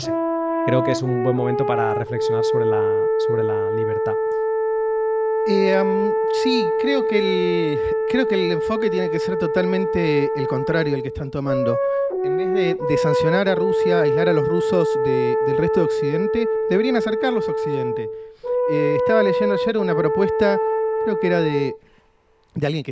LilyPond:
\new Staff \with { instrumentName = "horn" } { \time 4/4 \tempo 4 = 88 e'4. fis'8 gis'4 a'4~ | a'1~ | a'1~ | a'1~ |
a'8. cis''4 fis'4 b'4 a'16~ | a'1~ | a'2. b'4~ | b'4 a'2. | }